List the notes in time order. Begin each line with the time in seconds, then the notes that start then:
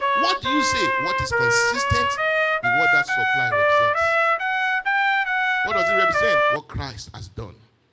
0.00 C#5
0.44 C5
1.31 A#4
1.74 C#5
2.17 D#5
2.63 F5
3.07 F#5
3.51 D5
3.94 E5
4.39 F#5
4.84 G5
5.25 F#5
5.70 E5
6.13 D5